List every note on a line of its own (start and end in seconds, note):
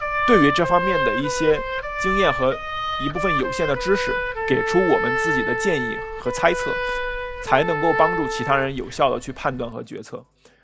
0.00 0.62 D5
0.62 1.22 C5
1.22 1.53 B4
1.53 1.82 C5
1.82 2.45 D5
2.50 3.13 D#5
3.14 3.42 D5
3.42 3.73 C5
3.74 4.35 B4
4.35 6.22 A4
6.24 7.46 B4
7.46 8.71 A4